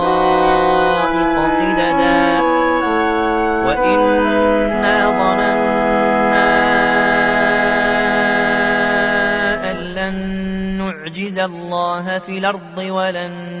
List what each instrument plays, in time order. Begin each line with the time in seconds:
0.00 bassoon D#4, clarinet F#4, oboe B4, flute F#5
0.95 bassoon E4, clarinet E4, flute G#5
1.41 bassoon D#4
1.88 bassoon C#4, oboe C#5
2.35 bassoon B3
2.80 bassoon A3, flute F#5
3.74 bassoon B3, clarinet D#4, oboe B4
4.22 flute E5
4.68 bassoon E3, clarinet B3, oboe G#4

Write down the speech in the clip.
قددا وإنا ظننا أن لن نعجز الله في الأرض ولن